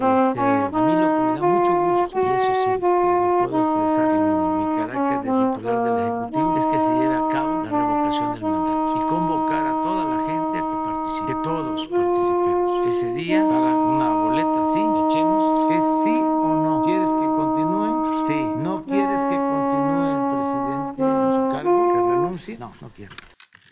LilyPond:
\new Staff \with { instrumentName = "saxophone" } { \time 4/4 \tempo 4 = 86 c'8 cis'8 dis'4 f'4 fis'4 | f'4 dis'2 cis'8 c'8 | ais4 dis'2 d'4 | dis'1~ |
dis'4 f'2 dis'4~ | dis'1~ | dis'2. cis'4~ | cis'2 c'4 f'4 | }